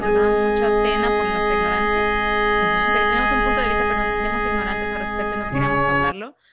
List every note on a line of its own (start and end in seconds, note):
0.00 5.51 G#3
0.00 5.51 C4
0.00 6.12 G#4
0.00 5.52 D#5
5.51 6.12 C#3
5.51 6.12 C#4
5.51 6.12 C#5